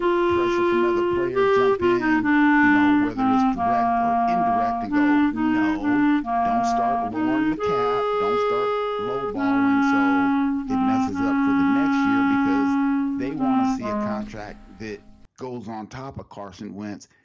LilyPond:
\new Staff \with { instrumentName = "clarinet" } { \time 4/4 \tempo 4 = 135 f'2. g'4 | f'8 dis'8 d'2 c'4 | ais2. d'4 | dis'4 d'4 ais2 |
dis'4 gis'2.~ | gis'4 cis'2. | c'4 cis'2.~ | cis'2 c'4 gis4 | }